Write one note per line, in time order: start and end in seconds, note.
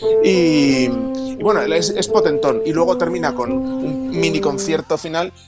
0.01 0.33 A3
0.33 0.67 B3
0.69 1.38 C4
1.38 2.07 G#3
2.08 2.75 A3
2.75 3.44 B3
3.46 4.13 C4
4.13 4.81 G3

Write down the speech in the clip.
Y, y bueno, es, es potentón. Y luego termina con un mini concierto final